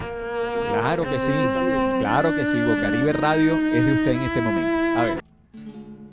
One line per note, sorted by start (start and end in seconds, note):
0.00 1.02 A#3
1.04 2.06 C4
2.06 3.09 D4
3.10 4.13 D#4
4.13 5.16 E4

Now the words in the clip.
ver, Claro que sí, mía? claro que sí, Bocaribe Radio es de usted en este momento. A ver.